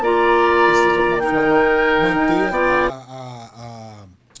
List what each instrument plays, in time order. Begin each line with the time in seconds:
0.00 bassoon A#3, clarinet F4, oboe D5, flute A#5
1.19 clarinet D#4, oboe A#4, flute G5
1.33 bassoon D#3
2.14 bassoon D#4
2.50 bassoon B3, clarinet F4, oboe D5